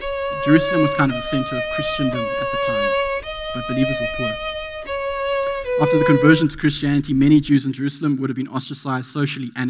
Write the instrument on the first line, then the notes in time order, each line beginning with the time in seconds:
violin
0.00 C#5
1.08 D#5
2.14 C#5
3.22 D#5
4.86 C#5
5.64 B4